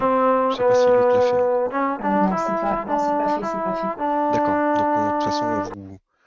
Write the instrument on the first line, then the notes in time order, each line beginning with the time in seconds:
trombone
0.00 C4
0.57 B3
1.71 C#4
2.02 D4
2.30 E4
2.87 D4
3.41 E4
3.97 D4